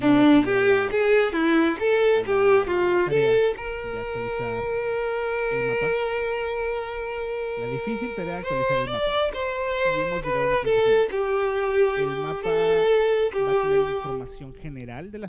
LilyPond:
\new Staff \with { instrumentName = "violin" } { \time 4/4 \tempo 4 = 135 d'4 g'4 gis'4 e'4 | a'4 g'4 f'4 a'4 | ais'1~ | ais'1~ |
ais'2. c''4 | d''4 c''2 b'4 | a'4 g'2. | a'2 g'2 | }